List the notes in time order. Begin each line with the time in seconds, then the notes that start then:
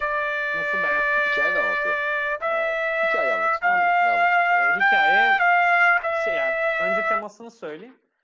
0.00 D5
2.40 E5
3.61 F5
4.79 G5
5.39 F5
6.02 E5